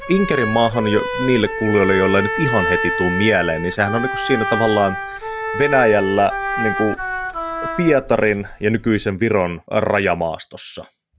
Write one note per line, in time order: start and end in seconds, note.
0.00 0.71 C#5
0.72 1.43 B4
1.44 3.76 A4
3.77 5.20 G4
5.21 6.28 A4
6.28 6.96 G4
6.96 7.32 F#4
7.33 8.04 E4